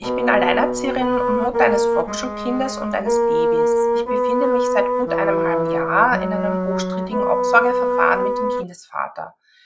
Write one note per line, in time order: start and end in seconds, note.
0.02 0.99 B2
0.99 1.50 B3
1.53 2.03 A#3
2.06 3.04 G#3
3.04 4.04 A#3
4.04 5.05 B3
5.05 6.07 E3
6.11 7.10 F#3
7.10 8.62 B3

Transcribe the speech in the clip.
Ich bin Alleinerzieherin und Mutter eines Volksschulkindes und eines Babys. Ich befinde mich seit gut einem halben Jahr in einem hochstrittigen Obsorgeverfahren mit dem Kindesvater.